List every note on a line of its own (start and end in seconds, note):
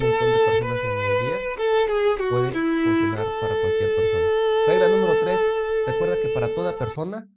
0.00 0.61 A4
0.61 1.56 B4
1.57 1.88 A4
1.88 2.19 G#4
2.19 2.51 F#4
2.53 3.16 E4
3.16 6.95 A4